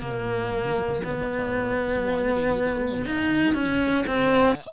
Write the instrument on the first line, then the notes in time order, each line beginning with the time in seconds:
cello
0.00 A#3
1.04 B3
3.05 D#4
3.54 C#4
4.06 C4